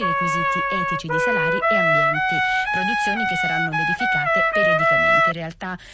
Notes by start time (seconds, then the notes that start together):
0.00 C#5
1.09 B4
1.61 E5
2.14 F#5
2.65 G#5
3.16 F#5
3.71 G#5
3.99 F#5
4.25 E5
4.52 D#5
4.78 E5